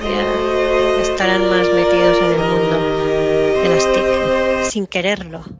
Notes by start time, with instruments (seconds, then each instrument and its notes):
0.00 cello A3, viola F#4, violin C5 D#5
1.15 cello A#3, viola F4, violin A#4 D5
2.36 cello D#3, viola G4, violin D#5
3.53 cello C4, violin C5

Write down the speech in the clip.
Ya, ya estarán más metidos en el mundo de las TIC, sin quererlo.